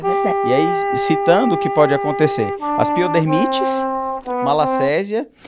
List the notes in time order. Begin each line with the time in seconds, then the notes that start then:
0.01 G4
2.58 D4
3.23 C4
4.24 B3
4.57 C4